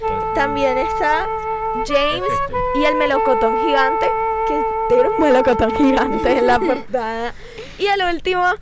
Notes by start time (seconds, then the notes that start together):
0.00 A4
1.87 D5
2.18 C#5
2.51 B4
3.12 A4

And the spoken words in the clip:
También está James y el melocotón gigante, que tiene un melocotón gigante en la portada. Y el último